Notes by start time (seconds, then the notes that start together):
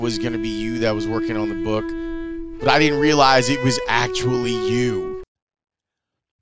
0.00 E4
2.60 A4
3.24 B4
3.90 F#4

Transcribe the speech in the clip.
was going to be you that was working on the book, but I didn't realize it was actually you."